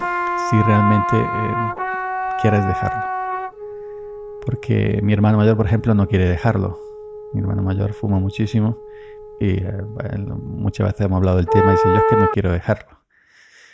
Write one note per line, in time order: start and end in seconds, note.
0.00 1.76 F4
1.78 3.51 F#4
3.51 11.45 G#4
11.47 12.34 A4